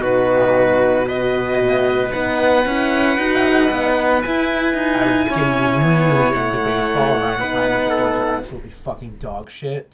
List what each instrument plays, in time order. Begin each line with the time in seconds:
0.00 cello B2, horn D#4, trumpet F#4, violin B4
1.06 horn F#4, trumpet B4, violin D#5
2.11 cello B3, horn D#4, violin F#5
2.65 cello C#4, horn E4
3.17 cello D#4, horn F#4
3.70 cello B3, horn D#4
4.21 horn E4, cello E4, violin G#5
4.74 cello D#4
5.29 cello C#4, trumpet C#5
5.81 cello B3
6.33 cello A3, violin F#5
7.38 cello B3, horn D#4, trumpet B4
7.89 trumpet A4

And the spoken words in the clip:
Um, and then, uh, I was getting really into baseball around the time that the Phillies were absolutely fucking dog shit.